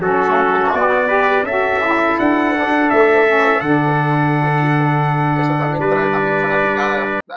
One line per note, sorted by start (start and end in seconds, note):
0.00 0.72 F#3
0.00 0.74 C#4
0.00 1.07 F#4
0.00 0.73 A4
0.73 1.43 B3
0.73 1.08 B3
0.73 1.45 D5
1.07 1.44 G4
1.07 1.43 B4
1.43 2.15 C#4
1.43 1.81 F#4
1.43 5.80 A4
1.43 2.17 E5
1.81 2.53 E4
2.18 2.91 D4
2.18 2.89 F#5
2.55 3.26 D4
2.89 3.61 A3
2.89 3.60 E5
3.26 3.62 C#4
3.60 5.77 D3
3.60 7.20 D4
3.60 5.77 F#5
5.78 7.20 G3
5.78 7.20 B4
5.78 7.20 D5